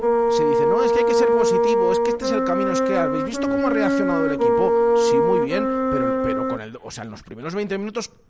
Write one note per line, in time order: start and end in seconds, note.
0.00 2.18 A#3
2.20 3.29 C4
3.32 4.38 C#4
4.38 5.47 A#3
5.48 6.58 C4